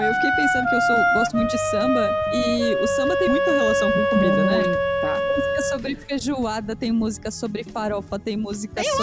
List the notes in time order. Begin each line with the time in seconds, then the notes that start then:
0.00 F#5
0.64 F5
1.33 D#5
2.58 C#5